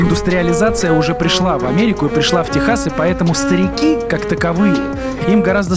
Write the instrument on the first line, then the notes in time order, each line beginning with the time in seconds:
double bass
0.02 G#3
0.39 A#3
0.82 B3
1.22 F#3
1.66 G#3
2.08 A#3
2.25 B3
2.47 C#4
2.88 C4
3.32 C#4
3.72 A#3
4.12 G#3
4.58 C#4
4.96 C4
5.18 A#3